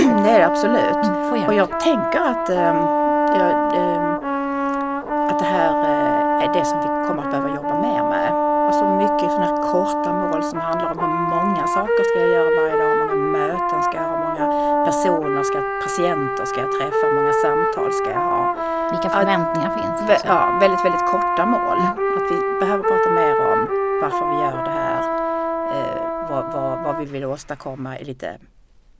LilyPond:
\new Staff \with { instrumentName = "trombone" } { \time 4/4 \tempo 4 = 71 d'2 e'4 d'4~ | d'4 cis'4 d'2~ | d'8 cis'8 d'2.~ | d'8 e'8 f'4 ais'4 a'8 g'8 |
f'8 e'8 d'4 g'2 | a'4 g'8 f'8 e'2 | f'2 g'4 a'4 | g'8 f'8 e'2. | }